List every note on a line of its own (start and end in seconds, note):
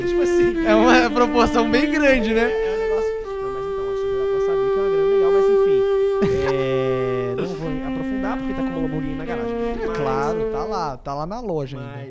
0.00 0.55 F4
0.55 1.08 E4
1.08 2.17 D4
2.18 3.24 A4
3.24 7.61 G4
7.63 9.25 C4
9.25 9.79 A#3
9.79 10.88 A3